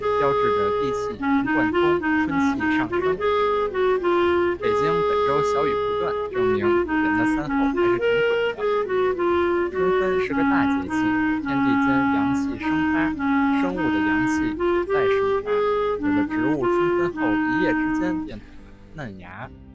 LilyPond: \new Staff \with { instrumentName = "clarinet" } { \time 4/4 \tempo 4 = 105 gis'2 cis'8 dis'8 f'8 dis'8 | cis'8 dis'8 f'16 fis'16 gis'4 fis'8 f'4 | gis'2. fis'8 f'8 | dis'4 cis'8 f'8 ais'4 gis'8 fis'8 |
f'4 fis'4 cis'4 dis'4 | cis'2 dis'4 cis'4 | dis'4. f'8 g'4 gis'4 | d'8 dis'8 f'4 dis'2 | }